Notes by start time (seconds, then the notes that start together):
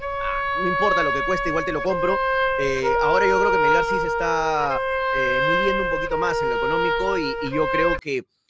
0.00 C#5
1.88 C5
2.82 A#4
4.69 C5
6.09 A#4
7.51 C5